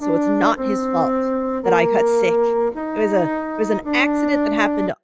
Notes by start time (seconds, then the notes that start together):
0.00 D4
0.56 C4
1.62 A#3
2.74 D#4
3.83 D4